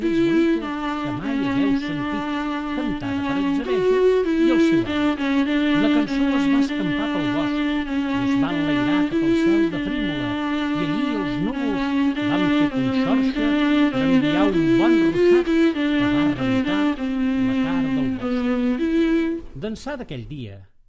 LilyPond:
\new Staff \with { instrumentName = "viola" } { \time 4/4 \tempo 4 = 99 e'4 d'4 cis'4 d'4~ | d'4 cis'4 fis'4 e'4 | d'8 cis'8 d'4 cis'4 d'4~ | d'4 cis'4 d'4 e'4 |
d'2. cis'4 | d'4 c'4 d'4 c'8 d'8 | e'4 f'8 e'8 d'4 c'8 d'8 | c'2 b4 e'4 | }